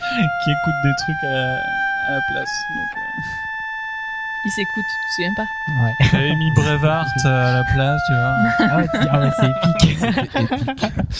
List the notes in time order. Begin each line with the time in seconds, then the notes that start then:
0.00 F5
0.98 G5
2.44 G#5
2.94 A5
6.87 G5
7.85 F5
8.86 E5